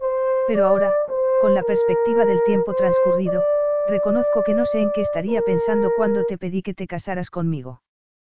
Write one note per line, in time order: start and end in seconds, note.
0.00 0.54 C5
0.54 1.08 D5
1.08 1.60 C5
1.60 2.68 A#4
2.68 3.22 C5
3.25 5.27 D5
5.27 6.34 A#4